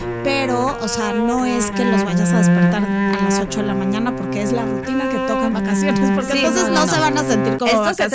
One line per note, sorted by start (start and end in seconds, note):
0.00 0.67 A#2
0.70 1.39 A#3
1.39 1.72 G#3
1.72 2.07 G3
2.07 2.76 F3
2.76 3.45 G3
3.45 4.83 C3
4.85 5.51 C4
5.51 6.20 G3
6.20 6.89 C4
6.90 7.59 C3